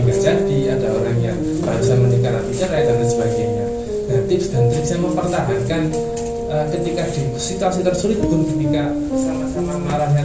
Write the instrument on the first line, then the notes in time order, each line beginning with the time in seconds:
tuba
0.02 G3
1.15 F3
1.35 D#3
1.57 F3
1.78 G3
2.75 A#3
3.86 G#3
4.08 G3
4.54 A#3
4.98 D#3
5.23 F3
5.46 G3
5.68 D#3
5.90 A#3
8.19 D#4
8.63 D4
9.10 C4
9.54 F3